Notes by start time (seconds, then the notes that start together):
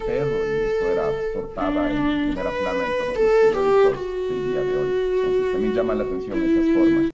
0.00 A4
1.59 D4
2.36 B4
3.15 A4
3.53 G4
3.94 F#4
6.33 E4